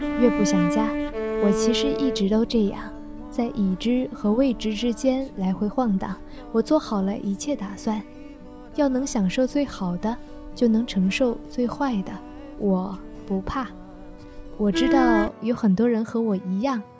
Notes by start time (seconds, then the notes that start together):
0.00 D4
1.13 A3
2.25 D4
14.73 E4